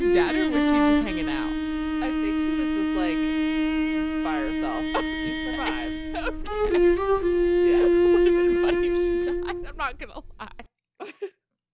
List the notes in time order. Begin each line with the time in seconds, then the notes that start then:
0.00 F4
0.27 D#4
0.51 D4
1.05 D#4
6.46 G#4
6.70 F4
6.97 G4
7.22 F4